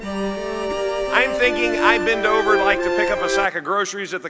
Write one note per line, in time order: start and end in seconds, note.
0.00 0.35 G3
0.00 1.42 G4
0.00 2.45 D5
0.00 1.38 A#5
0.35 0.70 A3
0.72 1.06 A#3
1.06 1.41 C4
1.41 2.10 D4
1.41 2.10 F4
1.41 2.10 A5
2.10 2.77 E4
2.10 2.75 G4
2.10 2.79 G5
2.45 3.45 C5
2.75 3.09 F4
2.75 3.11 F4
2.75 3.14 A5
3.14 3.45 E4
3.14 3.45 G4
3.14 3.45 G5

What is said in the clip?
I'm thinking I bend over like to pick up a sack of groceries at the